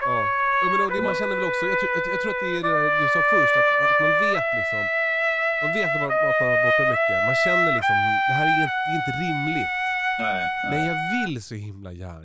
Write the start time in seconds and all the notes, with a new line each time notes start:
0.00 C#5
0.89 B4
2.62 D5
4.34 E5
6.09 D#5
6.92 E5
7.81 G5
8.66 F#5